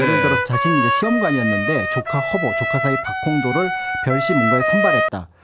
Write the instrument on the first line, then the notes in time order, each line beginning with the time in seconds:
trumpet
0.00 B4
0.51 C#5
1.03 D#5
2.05 E5
3.04 F#5
4.09 E5
4.59 D#5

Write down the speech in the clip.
예를 들어서 자신이 이제 시험관이었는데 조카 허보, 조카 사이 박홍도를 별시 문과에 선발했다.